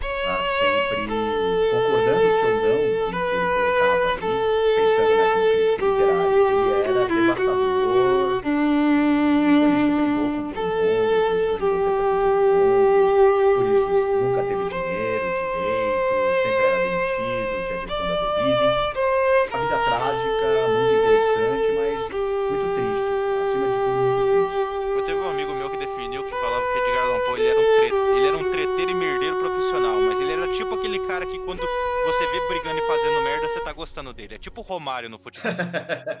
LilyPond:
\new Staff \with { instrumentName = "violin" } { \time 4/4 \tempo 4 = 57 cis''4 a'2 b'4 | a'4. g'4 fis'16 e'16 fis'4 | d'2 a'4 g'4~ | g'2 c''2~ |
c''4 d''4 c''8 ais'8 a'4~ | a'4 g'2.~ | g'4 b'4 a'8 g'8 fis'4~ | fis'2 b'4 ais'4 | }